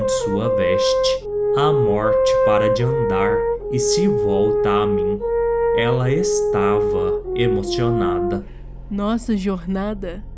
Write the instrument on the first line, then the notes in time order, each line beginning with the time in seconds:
horn
0.00 C5
0.20 A#4
0.41 C5
1.21 G#4
1.99 C5
2.79 A#4
3.60 G#4
5.20 A#4
6.01 G#4
7.24 F#4
7.62 F4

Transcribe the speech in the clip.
de sua veste. A morte para de andar e se volta a mim. Ela estava emocionada. Nossa jornada